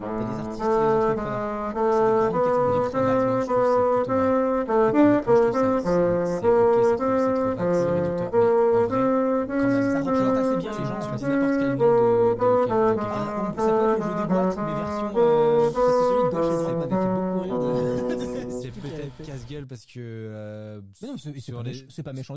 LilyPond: \new Staff \with { instrumentName = "bassoon" } { \time 4/4 \tempo 4 = 103 a,4 a4 gis4 a4 | b4 c'4 b4 c'4 | a8 d'8 ais8 c'8 f4 ais4 | c'4 f4~ f16 ais4 c'8.~ |
c'16 cis'4 c'4 gis4 cis'8.~ | cis'16 ais4 b8 a8 gis4 a8. | gis8 fis8 gis4 ais4 b4 | e4 fis4 b,2 | }